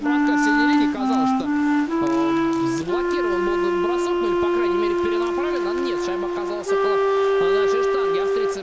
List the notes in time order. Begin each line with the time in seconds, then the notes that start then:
0.00 D4
0.94 C4
1.42 D4
1.87 E4
2.86 F4
6.65 G4